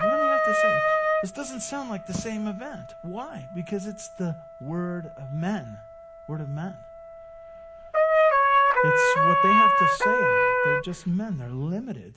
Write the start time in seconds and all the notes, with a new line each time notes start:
0.00 D#5
1.24 E5
7.93 D#5
8.31 C#5
8.75 B4
9.15 C#5
10.00 B4